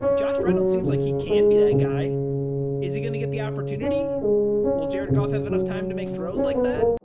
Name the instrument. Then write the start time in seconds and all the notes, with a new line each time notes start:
tuba
0.01 C#4
0.46 F#3
0.84 C#3
1.28 G#3
1.71 C#3
3.81 C#4
4.22 G#3
4.63 C#4
5.09 C#3
5.48 F#3
6.36 C#4
6.54 B3
6.77 A#3